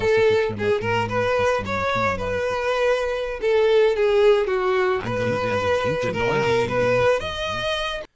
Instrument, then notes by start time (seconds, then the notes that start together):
violin
0.00 A4
0.58 G#4
0.81 A#4
1.09 B4
1.65 C#5
2.17 B4
3.41 A4
3.96 G#4
4.47 F#4
5.05 B4
6.12 A#4
6.68 B4
7.20 D#5